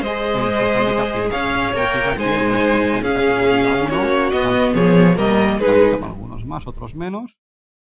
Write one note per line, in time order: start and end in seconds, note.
0.00 1.29 G#3
0.00 1.29 C5
0.00 1.30 D#5
0.06 1.75 G#4
1.30 1.72 C#4
1.30 2.16 C#5
1.30 1.73 F5
1.72 2.15 A#3
1.72 2.17 A#4
1.72 2.19 G5
2.16 3.01 G#3
2.16 3.02 D#4
2.16 3.01 C5
2.16 3.03 G#5
3.01 3.87 C#4
3.01 4.32 C#4
3.01 3.87 G#4
3.01 3.88 F5
3.88 4.32 A#3
3.88 4.74 F#4
3.88 4.30 C#5
4.30 5.16 B3
4.30 4.74 B3
4.30 4.72 D#5
4.74 5.17 F3
4.74 5.15 G#4
4.74 5.17 C#5
5.15 5.59 G3
5.15 5.59 A#3
5.15 5.58 A#4
5.15 5.59 D#5
5.58 6.02 G#3
5.58 6.04 D#4
5.58 6.01 G#4
5.58 6.02 B4